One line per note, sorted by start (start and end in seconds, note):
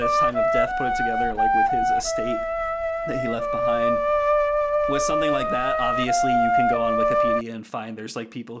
0.00 0.32 D5
0.34 0.66 E5
0.66 1.33 F#5
1.36 1.67 G5
1.67 2.01 F#5
2.03 3.37 E5
3.37 5.37 D5
5.37 6.05 D#5
6.06 6.72 F5
6.72 7.40 D5